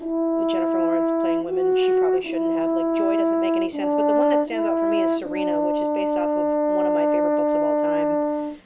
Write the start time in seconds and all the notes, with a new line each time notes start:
0.00 E4
1.48 F#4
2.24 E4
3.72 D4
4.47 E4
5.23 D4